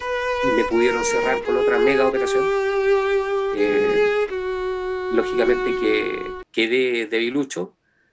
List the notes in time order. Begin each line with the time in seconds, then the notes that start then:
0.00 B4
0.70 A#4
1.44 G#4
2.13 G4
3.56 G#4
4.29 F#4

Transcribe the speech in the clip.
y me pudieron cerrar con otra mega operación. Eh, lógicamente que quedé debilucho